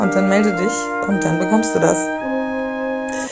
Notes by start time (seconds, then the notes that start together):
0.00 D4 G4 A#4 F5
0.56 F4
1.10 D#4 G5
2.18 C4 C5 G#5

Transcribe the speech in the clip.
und dann melde dich und dann bekommst du das.